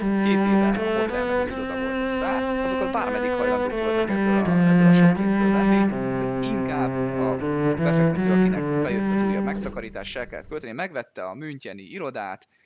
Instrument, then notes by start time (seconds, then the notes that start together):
cello
0.00 G3
0.76 A3
1.09 B3
1.50 C4
2.98 B3
3.70 A3
4.08 G3
4.46 F3
5.15 G3
5.91 C3
7.40 D3
7.78 E3
8.16 F#3
8.54 D3
8.88 G3